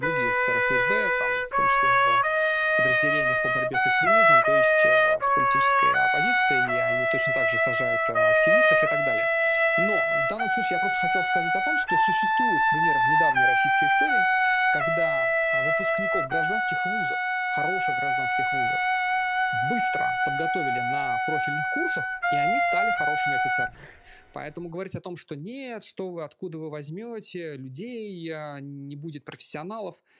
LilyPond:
\new Staff \with { instrumentName = "trumpet" } { \time 4/4 \tempo 4 = 81 b'2 cis''4 dis''4~ | dis''4 fis''8 e''8 dis''4 cis''4 | fis''4 e''2 dis''4 | e''2 fis''2 |
a''2 g''4 fis''4 | e''2 fis''2~ | fis''1~ | fis''2 f''4 fis''4 | }